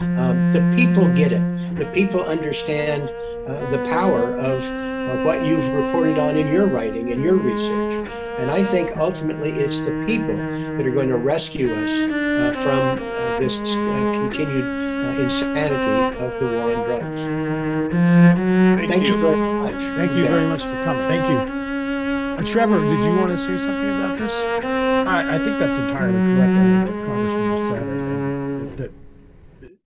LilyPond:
\new Staff \with { instrumentName = "cello" } { \time 4/4 \tempo 4 = 67 f2 ais2 | b4 c'2. | gis4 ais4 dis2~ | dis4 dis'8 d'8 c'8 ais8 gis4 |
cis'4. c'8 ais4 dis4 | f8 fis8 gis4 cis'4 c'4 | cis'4 gis4 cis'4 ais8 c'8 | cis'4 fis4 gis4 cis4 | }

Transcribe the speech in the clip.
Um, the people get it. The people understand uh, the power of uh, what you've reported on in your writing and your research. And I think ultimately it's the people that are going to rescue us uh, from uh, this uh, continued uh, insanity of the war on drugs. Thank, Thank you. you. Very much. Thank you, you very much for coming. Thank you. Uh, Trevor, did you want to say something about this? I, I think that's entirely correct. what Congressman just said, and and that